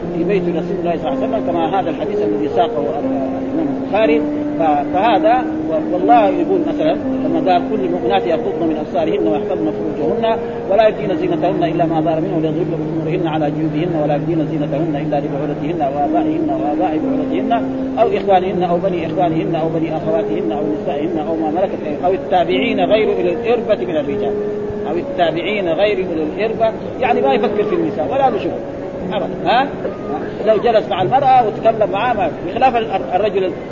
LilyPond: \new Staff \with { instrumentName = "tuba" } { \time 4/4 \tempo 4 = 60 f4 c'4 gis8 ais8 c'4 | d'4 dis'4 d'4 c'4 | ais4 gis4 ais4 dis4~ | dis1 |
dis'4 c'4 g8 f8 dis4 | gis2 cis'8 c'8 ais4 | gis4 cis'4 fis4 gis4 | cis'4 fis4 gis4 cis4 | }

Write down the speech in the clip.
في بيت رسول الله صلى الله عليه وسلم كما هذا الحديث الذي ساقه الإمام البخاري. فهذا والله يقول مثلا لما قال كل المؤمنات يغضضن من أبصارهن ويحفظن فروجهن ولا يبدين زينتهن إلا ما ظهر منه وليضربن بخمرهن على جيوبهن ولا يبدين زينتهن إلا لبعولتهن وآبائهن وآباء بعولتهن أو إخوانهن أو بني إخوانهن أو بني أخواتهن أو نسائهن أو ما ملكت أو التابعين غير إلى الإربة من الرجال. أو التابعين غير أولي الإربة. يعني ما يفكر في النساء ولا شغل ابدا ها؟ لو جلس مع المرأة وتكلم معها بخلاف ال- الرجل